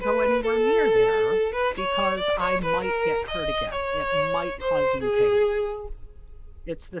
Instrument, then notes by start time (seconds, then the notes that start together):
violin
0.00 B4
0.42 A4
1.52 B4
1.76 C#5
2.17 D5
2.39 C#5
2.62 B4
2.81 A#4
3.27 D#5
3.70 C#5
4.60 C5
5.00 G#4